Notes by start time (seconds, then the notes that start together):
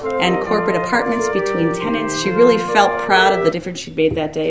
0.00 A3 C4 C5 F5
0.24 G3 A#4 D#5
0.44 F3 F4 A4 D5
0.68 D#5
0.88 A#3 A#4 D5
1.16 A3
1.33 G3 G4
1.58 F3
1.79 D#3 C5
2.21 F3 F4 A4
2.65 A#3 A#4 D5
3.08 A3 G4 E5
3.35 G3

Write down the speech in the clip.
and corporate apartments between tenants. She really felt proud of the difference she'd made that day.